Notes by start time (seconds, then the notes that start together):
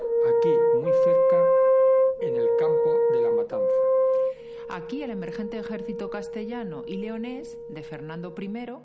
0.00 A#4
0.83 C5
2.19 A#4
3.50 C5
4.36 A#4